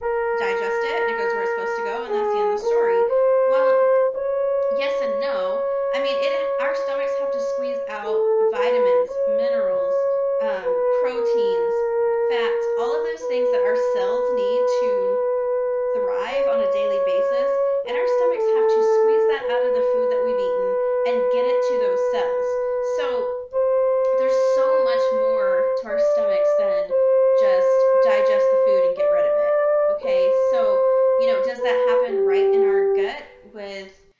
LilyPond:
\new Staff \with { instrumentName = "horn" } { \time 4/4 \tempo 4 = 58 ais'2 gis'8 ais'8 c''4 | cis''2.~ cis''8. a'16~ | a'16 b'8 cis''4. b'8 ais'4~ ais'16~ | ais'8. b'2. cis''16~ |
cis''4~ cis''16 b'8 a'4 b'4~ b'16~ | b'2~ b'8. c''4~ c''16~ | c''4 d''4 c''2 | d''4 c''4. b'8 g'4 | }